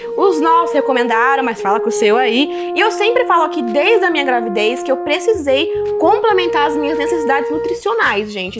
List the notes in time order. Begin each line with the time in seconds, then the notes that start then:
0.00 A#4
1.56 G#4
2.33 F4
5.46 G#4
6.24 A#4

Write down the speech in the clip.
Os nossos recomendaram, mas fala com o seu aí. E eu sempre falo aqui desde a minha gravidez que eu precisei complementar as minhas necessidades nutricionais, gente.